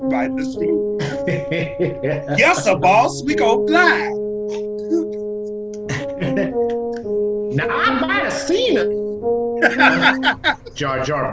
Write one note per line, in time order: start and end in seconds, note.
0.00 0.54 C4
0.54 1.08 G#3
1.10 2.72 C#4
2.73 3.27 C#3
3.28 5.97 G#3
5.97 6.24 C#4
6.24 6.51 C4
6.51 7.03 A#3
7.03 7.57 G#3
7.61 7.85 A#3
7.85 8.12 C4
8.13 8.66 C#4
8.66 9.20 G#3
9.22 9.75 A#3
9.75 10.29 C4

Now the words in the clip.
by this movie. Yes, sir, boss. We go blind. now I might have seen it. Jar Jar